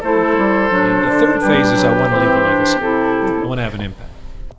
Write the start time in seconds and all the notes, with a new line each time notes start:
0.00 A3 E4 A4 C5
0.37 G3
0.70 F#3 D4
1.06 D3
1.39 G3 G4 B4
1.75 F#3
2.10 E3 C4 C5
2.44 D4
2.79 C3 E4 A4